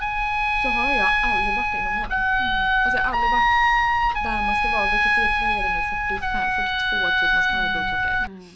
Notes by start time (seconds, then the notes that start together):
0.00 G#5
2.10 F#5
3.12 A#5
4.15 G#5
6.21 F#5